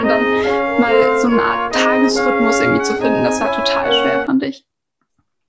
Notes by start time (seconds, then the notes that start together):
0.00 C4 D#4 G#4 D#5
0.42 C#4 F5
0.67 A#4
0.86 A3 C4 C5
1.27 A#3 F4 A#4 C#5
1.70 C4 D#4 G#4 D#5
2.12 C#4 F5
2.79 F#5
2.99 C4 D#4 G#5
3.41 C#4 E4 C#5
3.83 A#3 C#4 F#5